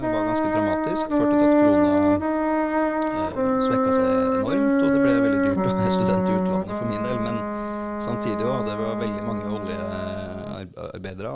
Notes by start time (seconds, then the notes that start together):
0.01 D#4
1.09 D4
2.19 D#4
3.34 C4
4.45 C#4
5.55 F#3
6.66 G#3